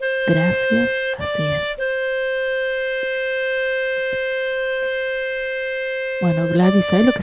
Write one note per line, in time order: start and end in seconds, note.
0.00 1.18 C5
1.18 1.77 D5
1.78 6.61 C5
6.61 7.20 D5